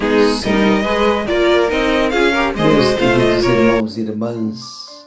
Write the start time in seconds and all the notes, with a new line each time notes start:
0.00 G#3 B3 D#4 G#4
0.42 G3 D#4 A#4 D#5
0.82 G#3 G#4 B4
1.27 A#3 F4 A#4 D5
1.68 C4 D#4 D#5
2.09 C#4 F4 G#4 F5
2.32 G4 A#4
2.54 G#3 G#4 C5 D#5
2.75 F#4
2.97 A3 F4 F5
3.18 D#5
3.39 A#3 A#4 C#5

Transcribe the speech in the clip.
Senhor. Meus queridos irmãos e irmãs,